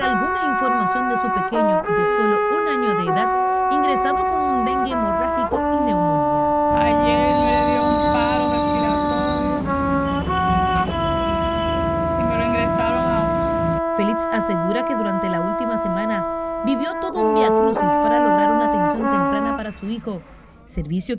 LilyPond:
\new Staff \with { instrumentName = "trombone" } { \time 4/4 \tempo 4 = 98 fis'2~ fis'8 dis'8 gis'4~ | gis'4 fis'2. | e'4 d'2.~ | d'2.~ d'8. cis'16~ |
cis'8. fis'4 e'2~ e'16~ | e'1~ | e'1 | a4 d'2 cis'4 | }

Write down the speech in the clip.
alguna información de su pequeño de solo un año de edad ingresado con un dengue hemorrágico y neumonía. Ayer me le dio un paro respiratorio y me lo ingresaron a UCI. Félix asegura que durante la última semana vivió todo un via crucis para lograr una atención temprana para su hijo servicio